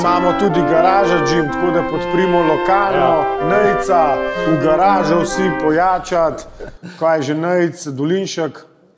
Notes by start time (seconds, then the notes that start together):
0.00 C#4 E4 E5 A5
0.27 G5
0.48 D4 F4 A4 F5
0.74 C4
0.95 A#3 D5 G5
1.45 C4 E4 C5
1.89 F3 F4 A5
2.41 F4
2.89 E4 G4 G5
3.36 B3 D5 F5
3.85 C4 C5 D#5
4.11 D5
4.33 F3 G#4 D#5
4.57 F4
4.79 G3 D4 B4 D5
5.03 D#4
5.17 F4
5.26 C3 D#4 G4 C5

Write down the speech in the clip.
imamo tudi garažo, Jim, tako da podprimo lokalno, ja. nejca, v garažo vsi pojačati, kaj je že nejc, dolinšek.